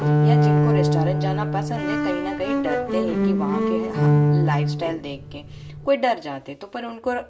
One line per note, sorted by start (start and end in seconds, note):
0.00 1.76 D3
1.76 2.42 D4
2.42 2.64 C#4
2.65 2.87 B3
2.87 3.09 A3
3.11 3.52 G3
3.52 3.95 A3
3.95 4.83 D3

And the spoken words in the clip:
या जिनको रेस्टोरेंट जाना पसंद है, कहीं ना कहीं डरते हैं कि वहाँ के लाइफस्टाइल देख के कोई डर जाते तो पर उनको